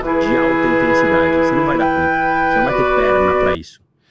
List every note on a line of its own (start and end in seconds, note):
0.00 2.65 E3
0.00 2.69 E4
0.00 1.80 G#4
0.00 1.79 B4
1.79 3.55 B4
1.79 2.67 G5
2.67 3.55 B3
2.67 3.55 F#4
2.67 3.55 D5